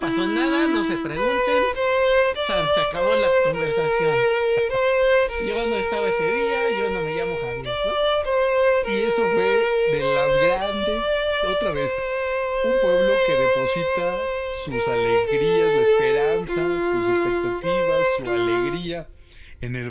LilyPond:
\new Staff \with { instrumentName = "violin" } { \time 4/4 \tempo 4 = 102 e'2 b'4 c''4 | d''4 c''4 ais'2 | c''4 ais'2.~ | ais'4 d''4 c''4 ais'4~ |
ais'4 c''4 d''2 | c''1~ | c''4 ais'4 a'2 | f'2 c''4 f'4 | }